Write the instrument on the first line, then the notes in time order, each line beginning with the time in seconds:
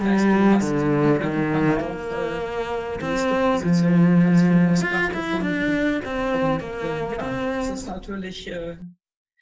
cello
0.00 G3
0.60 D3
1.22 D#3
1.80 A#3
3.00 C4
3.63 F3
4.81 F4
5.13 E4
5.41 D4
6.04 C4
6.59 A#3
7.19 C4